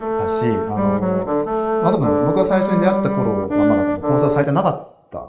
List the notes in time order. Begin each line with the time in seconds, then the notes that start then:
0.00 A3
0.76 G3
1.00 F#3
1.25 D3
1.45 A3
2.01 D3
2.48 G3
3.48 D4
4.01 D3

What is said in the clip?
たしあの、まあ、多分僕が最初に出会った頃はまだ多分コンサルされてなかった。